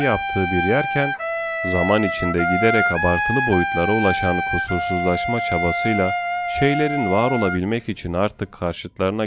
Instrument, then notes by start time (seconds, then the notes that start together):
trumpet
0.00 G5
1.19 E5
2.37 F5
2.94 G#5
3.51 G5
4.68 F5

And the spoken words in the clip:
yaptığı bir yerken, zaman içinde giderek abartılı boyutlara ulaşan kusursuzlaşma çabasıyla, şeylerin var olabilmek için artık karşıtlarına